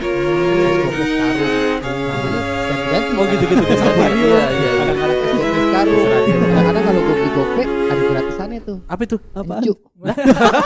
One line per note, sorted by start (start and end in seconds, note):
0.00 0.92 A#3
0.00 0.90 F4
0.00 1.34 A#4
0.00 0.90 C#5
0.90 1.80 D#4
0.90 1.38 D#4
0.90 1.80 F#5
1.35 1.83 C4
1.35 1.80 G#4
1.80 3.57 C#4
1.80 4.49 G#4
1.80 3.60 C#5
1.80 3.61 F5
3.57 4.02 G#3
3.57 4.04 C5
3.57 4.03 D#5
4.03 4.27 C#4
4.03 4.94 C#5
4.03 4.48 E5
4.27 4.49 B3
4.49 4.94 A#3
4.49 5.40 F#4
4.49 4.93 F#5
4.95 5.18 B3
4.95 5.83 B4
4.95 5.41 D#5
5.18 5.36 A3
5.36 5.81 G#3
5.36 6.07 E4
5.36 5.85 E5
5.83 6.28 A3
5.83 6.28 A4
5.83 6.51 C#5
6.08 6.29 F#4
6.28 6.73 F3
6.28 8.53 C#4
6.28 6.94 G#4
6.51 6.73 B4
6.74 6.94 F#3
6.74 7.61 A4
6.94 7.17 G#3
6.94 7.17 F4
7.18 7.40 A3
7.18 7.64 F#4
7.40 7.63 B3
7.61 8.54 C#4
7.61 8.54 F4
7.61 8.50 G#4